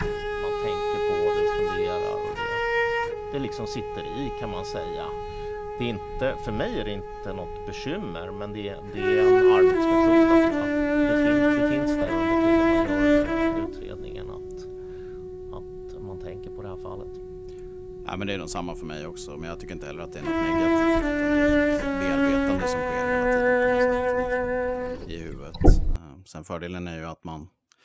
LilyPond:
\new Staff \with { instrumentName = "cello" } { \time 4/4 \tempo 4 = 77 gis'2. ais'4 | gis'1~ | gis'2.~ gis'8 fis'8~ | fis'8 e'4 d'2 e'8~ |
e'8 d'8 e'8 fis'2~ fis'8~ | fis'1~ | fis'2 e'4 d'4 | cis'4 b2. | }